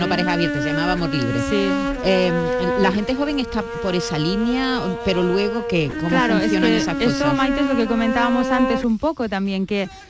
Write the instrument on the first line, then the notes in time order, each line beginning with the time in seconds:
cello
0.00 D4
0.99 C#4
1.94 B3
2.95 A#3
5.92 D#4
6.87 C#4
7.84 C4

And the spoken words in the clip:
no pareja abierta, se llamaba amor libre. Sí. Eh, la gente joven está por esa línea, pero luego ¿qué? ¿Cómo claro, es funcionan que esas cosas? Eso, Maite, es lo que comentábamos antes un poco también, que